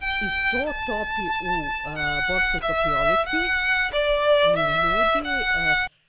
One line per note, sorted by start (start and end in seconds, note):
0.00 0.65 G5
0.66 1.95 A5
1.95 2.60 F#5
2.62 3.26 E5
3.26 3.91 F#5
3.92 4.55 D5
4.55 5.21 E5
5.24 5.88 F#5